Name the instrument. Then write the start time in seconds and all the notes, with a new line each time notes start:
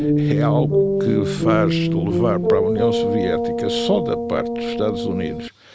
tuba
0.00 D3
0.70 G3
1.39 E3
2.09 F3
2.43 A3
2.76 A#3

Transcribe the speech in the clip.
é algo que faz levar para a União Soviética, só da parte dos Estados Unidos,